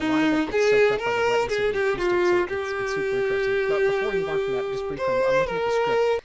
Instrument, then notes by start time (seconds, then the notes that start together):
violin
0.00 D#4
0.51 G#4
0.98 A#4
1.48 G#4
1.73 G4
1.97 F4
2.48 G4
4.97 C5
5.46 A#4